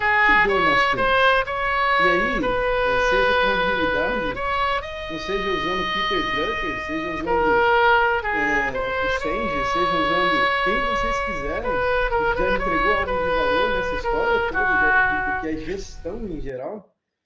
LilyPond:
\new Staff \with { instrumentName = "oboe" } { \time 4/4 \tempo 4 = 124 gis'4 cis''4 c''4 cis''4~ | cis''4 b'2.~ | b'4 cis''4 dis''2~ | dis''2. ais'4~ |
ais'4 gis'4 c''4 cis''4~ | cis''1 | b'4 ais'8 b'8 cis''4 b'4~ | b'4 ais'4 fis'2 | }